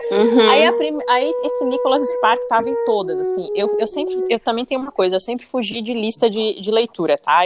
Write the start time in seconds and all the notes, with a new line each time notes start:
0.00 A#4
0.93 B4
2.53 A#4
2.98 F#4
3.43 G#4
3.92 F#4